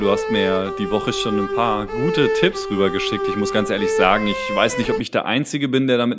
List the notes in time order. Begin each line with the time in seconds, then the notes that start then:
0.00 A4
0.64 G4
1.88 A4
2.52 G4
3.77 A4
4.10 C5
4.68 B4
4.85 A4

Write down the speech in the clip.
Du hast mir ja die Woche schon ein paar gute Tipps rübergeschickt. Ich muss ganz ehrlich sagen, ich weiß nicht, ob ich der Einzige bin, der damit